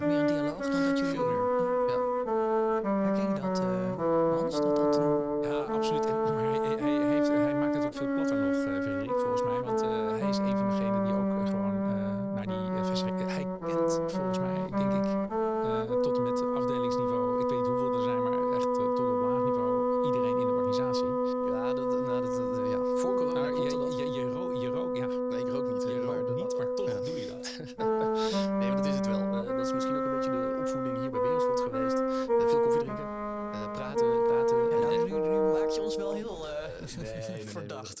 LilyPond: \new Staff \with { instrumentName = "bassoon" } { \time 4/4 \tempo 4 = 53 d'8 cis'8 b4 a8 g8 fis8 e8 | d4 a4 d'4 cis'4 | b8 a8 g2 fis4 | e8 fis8 g8 a8 b2~ |
b1~ | b1~ | b8 a8 g4 c'4. b8 | c'8 ais8 gis4 ais4 dis4 | }